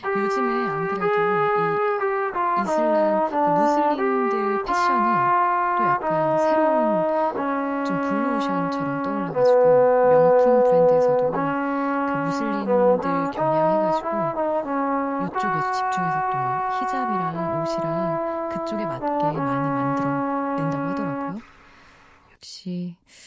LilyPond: \new Staff \with { instrumentName = "trombone" } { \time 4/4 \tempo 4 = 90 g'4. gis'4. g'8 f'8 | dis'4 d'4 g'4 f'4~ | f'4 dis'2 cis'4~ | cis'2 b2~ |
b4 cis'2 b8 cis'8 | dis'4 e'8 dis'8 cis'4 fis'4~ | fis'2 e'2~ | e'8 d'8 cis'2. | }